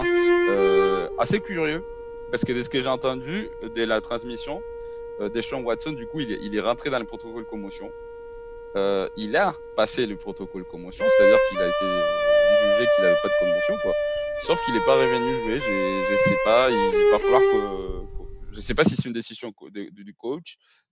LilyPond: \new Staff \with { instrumentName = "violin" } { \time 4/4 \tempo 4 = 108 f'4 g'4 ais'2~ | ais'1~ | ais'1~ | ais'1~ |
ais'2.~ ais'8. c''16~ | c''8. d''2.~ d''16~ | d''2 ais'2 | c''2 ais'8 gis'8 g'4 | }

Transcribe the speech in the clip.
Hein. Euh, assez curieux, parce que de ce que j'ai entendu de la transmission, Deshaun Watson, du coup, il, est rentré dans le protocole commotion. il a passé le protocole commotion, c'est-à-dire qu'il a été jugé qu'il n'avait pas de commotion, quoi. Sauf qu'il n'est pas revenu jouer. Je ne sais pas. Il va falloir que, je sais pas si c'est une décision du coach,